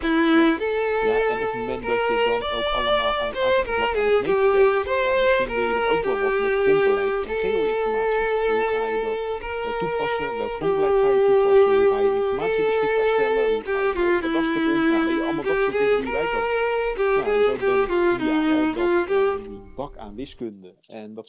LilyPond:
\new Staff \with { instrumentName = "violin" } { \time 4/4 \tempo 4 = 99 e'4 a'2 ais'4 | d''4. c''8 ais'8 gis'8 g'4 | c''4 ais'4 g'2 | a'2.~ a'8 ais'8~ |
ais'4. g'2~ g'8~ | g'8 a'2 g'8 f'8 e'8~ | e'4. g'8 gis'8 ais'4. | g'8 gis'8 g'8 f'8 dis'4 f'8 g'8 | }